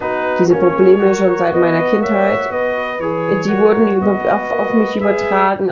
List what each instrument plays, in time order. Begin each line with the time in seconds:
0.00 tuba B3, trombone D#4, horn F#4, trumpet B4
0.50 tuba A#3, trombone C#4, trumpet C#5
0.74 horn G#4
0.98 tuba F#3, trombone F#4, horn A#4
1.50 tuba B3, horn B4, trumpet D#5
1.98 tuba A#3, horn C#5, trumpet E5
2.50 tuba B3, horn B4, trumpet D#5
2.99 tuba E3, trombone G#4, trumpet C#5
3.47 tuba F#3, trombone F#4, horn A#4
3.98 tuba B3, horn B4, trumpet D#5
4.50 tuba A#3
4.97 tuba G#3, trombone G#4, trumpet E5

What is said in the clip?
diese Probleme schon seit meiner Kindheit. Die wurden über, auf, auf mich übertragen,